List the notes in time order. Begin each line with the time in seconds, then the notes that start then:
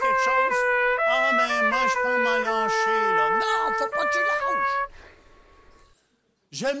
0.00 C5
0.49 B4
0.97 E5
1.48 D5
1.71 C5
1.94 B4
2.45 A4
3.91 D5
4.39 C#5